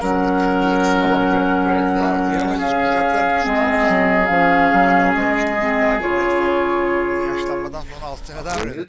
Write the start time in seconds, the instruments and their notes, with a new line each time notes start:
0.00 bassoon F#3, clarinet C#4, oboe A#4, flute F#5
2.57 bassoon C#4, oboe G#4, flute F5
3.41 bassoon G#3, clarinet C4, flute D#5
3.88 bassoon F#3
4.26 bassoon F3, clarinet C#4, flute F5
4.72 bassoon F#3
5.14 bassoon G#3, flute D#5
5.59 clarinet C4
6.00 bassoon C#3, clarinet F4, flute C#5